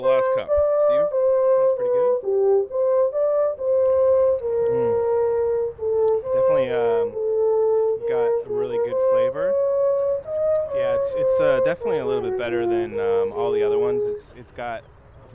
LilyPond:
\new Staff \with { instrumentName = "horn" } { \time 4/4 \tempo 4 = 135 c''4 d''4. c''4. | b'4 g'4 c''4 d''4 | c''2 ais'2~ | ais'4 a'4 c''4 ais'4 |
a'2 ais'4 gis'8 ais'8 | c''4 cis''2 dis''4 | cis''4 c''4. ais'8 gis'8 fis'8 | f'4 ais'4 gis'2 | }